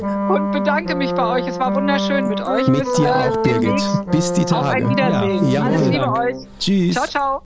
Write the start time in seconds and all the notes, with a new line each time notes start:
0.00 G3
0.84 F3
1.64 G3
2.45 C4
2.83 B3
3.22 A3
3.62 G3
4.06 F3
4.81 G3
5.60 C3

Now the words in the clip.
und bedanke mich bei euch. Es war wunderschön mit euch. Mit Bis, dir äh, auch, Birgit. Bis die Tage. Auf ein Wiedersehen. Ja. Alles Liebe euch. Tschüss. Ciao, ciao.